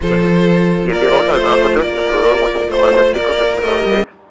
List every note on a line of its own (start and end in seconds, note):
0.01 0.92 F3
0.01 3.62 F4
0.01 0.88 A4
0.01 0.91 C5
0.88 1.34 A#3
0.88 1.32 A#4
0.88 1.34 D5
1.32 1.79 A3
1.32 1.77 C5
1.32 1.79 C5
1.80 2.68 A#3
1.80 2.70 A#4
1.80 2.70 D5
2.68 3.13 A3
2.68 3.13 C5
2.68 3.14 C5
3.13 3.62 A#3
3.13 4.04 A#4
3.13 3.58 D5
3.62 3.84 A3
3.62 4.04 G4
3.62 4.04 D#5
3.84 4.04 G3